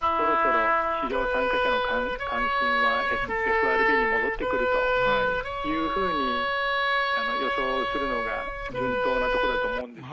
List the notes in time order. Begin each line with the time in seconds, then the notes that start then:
0.00 E4
1.11 B4
2.19 C#5
3.28 A4
4.41 B4
5.43 C#5
8.73 B4